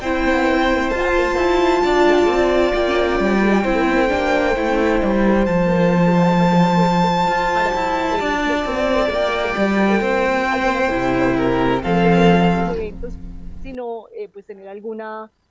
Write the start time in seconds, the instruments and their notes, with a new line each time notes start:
0.00 cello C4, viola E4, violin C5 G5
0.89 cello F4, viola F4, violin A5
1.35 cello E4
1.83 cello D4, violin D5
2.26 cello C4
2.74 cello A#3, violin G5
3.19 cello G3
3.63 cello C4, viola E4, violin C5
4.08 cello A#3, viola D4
4.55 cello A3, viola E4
5.02 cello G3
5.45 cello F3, viola F4, violin A5
7.27 cello F4
7.74 cello E4
8.19 cello D4, violin D5
8.65 cello C4
9.09 cello A#3, violin G5
9.56 cello G3
10.01 cello C4, violin C5
10.89 cello C3, viola E4
11.36 violin A#4
11.82 cello F3, viola C4, violin A4 F5